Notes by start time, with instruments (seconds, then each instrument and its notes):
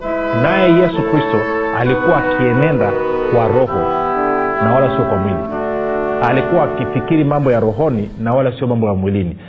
0.00 bassoon G#3, clarinet E4, oboe B4, flute E5
0.91 bassoon A3, oboe A4, flute C#5
1.84 bassoon B3, clarinet D#4, oboe F#4, flute B4
2.74 bassoon D#3, oboe B3, clarinet F#4
3.20 flute A4
3.66 bassoon E3, clarinet B3, oboe E4, flute G4
4.13 bassoon D3
4.54 bassoon C#3, clarinet A3
5.46 bassoon D3, oboe D4, flute F#4